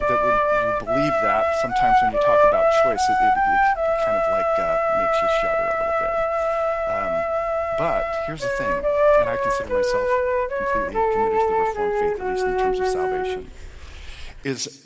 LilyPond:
\new Staff \with { instrumentName = "flute" } { \time 4/4 \tempo 4 = 143 d''2 e''2 | fis''4 d''4 e''4 fis''4 | g''4 e''2.~ | e''1~ |
e''1 | cis''4 d''4 cis''4 b'4~ | b'4 cis''4 a'2 | gis'4 fis'2. | }